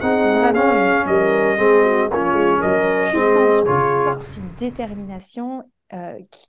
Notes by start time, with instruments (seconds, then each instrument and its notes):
0.00 tuba C4, trombone D#4, horn G#4, trumpet F#5
0.52 tuba C#4, trombone C#4, trumpet F5
1.06 tuba G3, horn A#4, trumpet D#5
1.57 tuba G#3, trombone C4, horn G#4
1.83 horn F#4
2.10 tuba A#3, trombone C#4, horn F4, trumpet C#5
2.32 tuba G#3
2.59 tuba F#3, horn A#4, trumpet D#5
3.13 tuba G#3, trombone C4, horn G#4
3.65 tuba C#3, trombone F4, trumpet C#5